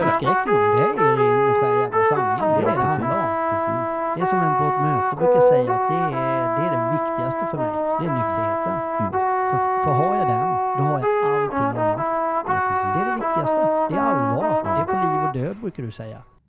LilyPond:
\new Staff \with { instrumentName = "trombone" } { \time 4/4 \tempo 4 = 125 e'8 fis'8 gis'4 a'8 gis'4. | a'8 fis'8 dis'8 e'16 fis'8 e'4.~ e'16~ | e'8. fis'2 b4 fis'16~ | fis'8. e'2. dis'16~ |
dis'8. e'2~ e'16 fis'4~ | fis'2. gis'4 | cis'8 dis'8 e'4 fis'4. e'8 | dis'4 cis'4 dis'8 e'8 fis'4 | }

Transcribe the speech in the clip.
inte det. skräck i någon. Det här är ren och skär jävla sanning. Det är Ja, det det precis, handlar om. Precis. Det är som en på ett möte brukar säga att det är, det är det viktigaste för mig. Det är nykterheten. Mm. För, för har jag den, då har jag allting annat. Ja, precis. Det är det viktigaste. Det är allvar. Ja. Det är på liv och död brukar du säga.